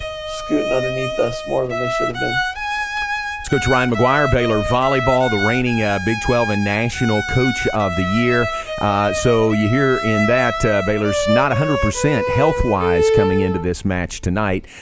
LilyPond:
\new Staff \with { instrumentName = "violin" } { \time 4/4 \tempo 4 = 141 dis''1 | e''4 fis''4 gis''2~ | gis''16 fis''4 e''4 dis''4 e''8.~ | e''16 fis''4 gis''2~ gis''8.~ |
gis''16 fis''2 e''4.~ e''16~ | e''16 dis''2 e''4.~ e''16~ | e''2 d''4 cis''4 | b'2 a'2 | }